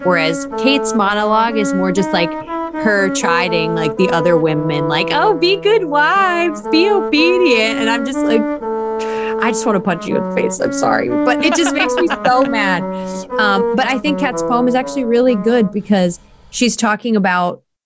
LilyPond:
\new Staff \with { instrumentName = "bassoon" } { \time 4/4 \tempo 4 = 122 cis'4 a4 gis4 cis'4 | dis'4 e'8 dis'8 cis'8 b8 a4 | b4 e2.~ | e8 gis4 a4 b4 cis'8~ |
cis'8 d'4 a2~ a8 | gis8 fis4 cis'4 d'4 cis'8 | b8 gis8 cis'4 fis4 b8 ais8 | gis8 fis8 e4 cis4 gis4 | }